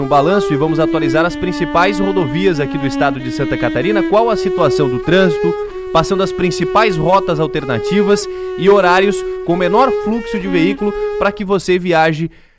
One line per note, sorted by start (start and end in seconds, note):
0.00 0.63 G4
0.65 1.28 E4
1.28 2.53 D4
2.53 3.16 C#4
3.19 3.80 D#4
3.80 4.11 E4
4.14 5.03 F#4
5.03 5.66 G#4
5.70 7.59 F#4
7.59 8.21 G#4
8.21 9.47 F#4
9.50 10.13 G#4
10.14 10.44 A#4
10.44 10.75 C#4
10.77 11.41 G#4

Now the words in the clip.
um balanço e vamos atualizar as principais rodovias aqui do estado de Santa Catarina, qual a situação do trânsito, passando as principais rotas alternativas e horários com menor fluxo de veículo para que você viaje